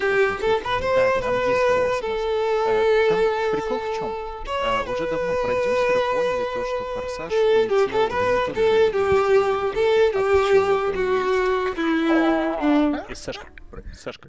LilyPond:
\new Staff \with { instrumentName = "violin" } { \time 4/4 \tempo 4 = 148 g'4 a'8 b'8 c''4 b'4~ | b'4 a'2.~ | a'2. cis''4 | b'1~ |
b'2 a'4 g'8 a'8 | b'4 a'4 g'2 | a'4 g'2 fis'4~ | fis'4 e'2 d'4 | }